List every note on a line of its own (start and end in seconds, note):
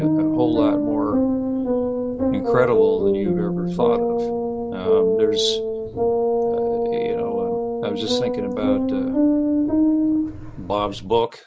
0.00 0.54 D#4
0.54 1.08 D4
1.11 1.65 C4
1.65 2.18 B3
2.19 2.44 C4
2.44 2.71 A#3
2.72 2.98 A3
2.99 3.24 G3
3.24 3.77 F3
3.77 4.84 A#3
4.84 5.91 A3
5.96 8.07 A#3
8.07 8.60 B3
8.61 9.13 C4
9.13 9.67 D4
9.68 10.22 D#4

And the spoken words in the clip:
a, a whole lot more incredible than you've ever thought of. Um, there's, uh, you know, um, I was just thinking about uh, uh, Bob's book,